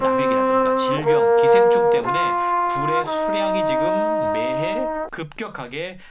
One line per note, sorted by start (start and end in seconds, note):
0.00 1.01 C4
1.02 2.03 A#3
2.04 3.05 F4
3.05 5.08 D#4